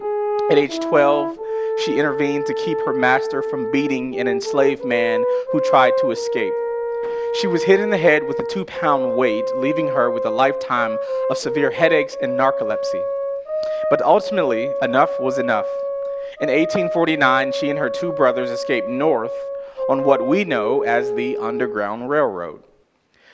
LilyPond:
\new Staff \with { instrumentName = "horn" } { \time 4/4 \tempo 4 = 88 gis'4 e'4 a'2~ | a'2 g'8 a'8 b'4 | c''4 ais'2.~ | ais'8. c''2. cis''16~ |
cis''16 c''8 ais'8 c''8 cis''2 dis''16~ | dis''8. cis''2.~ cis''16 | dis''4 cis''2.~ | cis''4 c''4 gis'2 | }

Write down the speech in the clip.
At age 12, she intervened to keep her master from beating an enslaved man who tried to escape. She was hit in the head with a two pound weight, leaving her with a lifetime of severe headaches and narcolepsy. But ultimately, enough was enough. In 1849, she and her two brothers escaped north on what we know as the Underground Railroad.